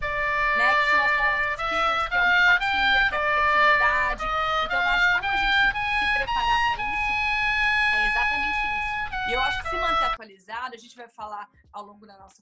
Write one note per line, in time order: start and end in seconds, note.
0.01 1.57 D5
1.57 2.09 E5
2.10 2.60 F5
2.60 3.11 G5
3.11 4.15 D5
4.19 4.69 D#5
4.69 5.21 F5
5.22 5.73 G5
5.73 6.26 G#5
6.26 6.78 A#5
6.78 9.11 G#5
9.11 9.63 F#5
9.64 10.16 E5